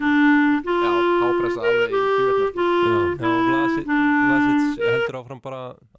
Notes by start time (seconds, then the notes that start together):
0.00 D4
0.63 F4
1.60 A#4
1.89 G4
2.53 F4
3.19 E4
3.84 D4
4.77 A#4